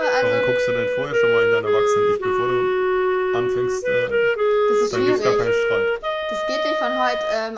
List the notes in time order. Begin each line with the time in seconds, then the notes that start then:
0.00 B4
1.10 A#4
1.63 G#4
2.19 F#4
3.82 B4
4.10 A#4
4.35 G#4
4.91 F#4
5.19 G#4
5.43 A#4
6.01 D#5